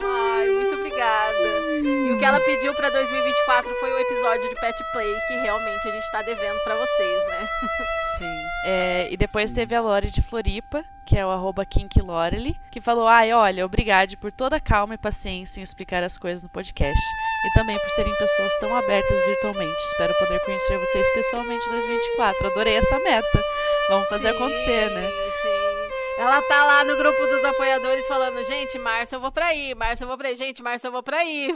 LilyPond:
\new Staff \with { instrumentName = "violin" } { \time 4/4 \tempo 4 = 66 g'4 d''4 c''4 d''4 | b'4 e''2 d''4 | e''4 f''4 g''2~ | g''1~ |
g''2~ g''8 a''4 d''8~ | d''8 c''4 d''4 c''4 ais'8~ | ais'8 c''4 d''4 dis''4 d''8~ | d''8 c''2.~ c''8 | }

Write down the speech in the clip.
Ai, muito obrigada. E o que ela pediu pra 2024 foi o episódio de Pet Play, que realmente a gente tá devendo pra vocês, né? Sim. É, e depois Sim. teve a Lore de Floripa, que é o arroba que falou, ai, olha, obrigado por toda a calma e paciência em explicar as coisas no podcast. E também por serem pessoas tão abertas virtualmente. Espero poder conhecer vocês pessoalmente em 2024. Adorei essa meta. Vamos fazer Sim, acontecer, né? Sim. Ela tá lá no grupo dos apoiadores falando, gente, março eu vou pra aí, março eu vou pra aí, gente, março eu vou pra aí.